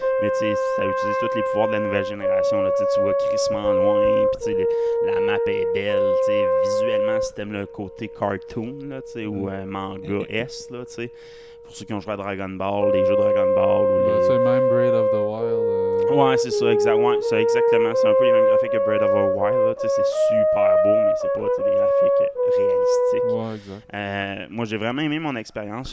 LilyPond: \new Staff \with { instrumentName = "horn" } { \time 4/4 \tempo 4 = 82 c''2. cis''4~ | cis''4 c''4 ais'2 | c''2 ais'2~ | ais'1~ |
ais'4. c''2~ c''8~ | c''4 ais'4. gis'4 ais'8~ | ais'8 c''4 cis''4 c''8 cis''8 dis''8~ | dis''4 cis''16 b'16 cis''4 b'4. | }